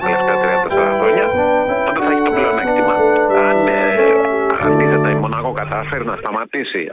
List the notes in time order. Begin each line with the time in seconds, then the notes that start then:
0.00 F#3 F#4 C5 A5
0.66 G3 E4 B4 G5
0.99 A3
1.32 B3 D4
1.67 C#4 E4
1.97 D4 F#4 A4 F#5
2.31 C#4 E4
2.62 B3 D4 B4
2.97 A3
3.28 G3 E5
3.94 A3 C#4 A4
4.29 G4
4.57 D3 A3 F#4 D5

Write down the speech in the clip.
τελευταία 3-4 χρόνια, τότε θα έχει το πλεονέκτημα. Αν ε, αντίθετα η Μονακό καταφέρει να σταματήσει